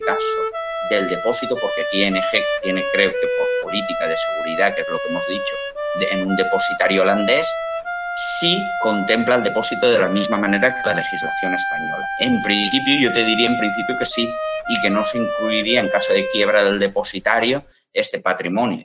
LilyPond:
\new Staff \with { instrumentName = "clarinet" } { \time 4/4 \tempo 4 = 115 a'4 e''2 d''4 | e''8 d''8 cis''4 b'4 e''4~ | e''4 cis''2 d''4 | f''4 e''2 f''4~ |
f''2. d''4 | g''1~ | g''4 f''2 dis''4 | f''8 dis''8 d''4 c''2 | }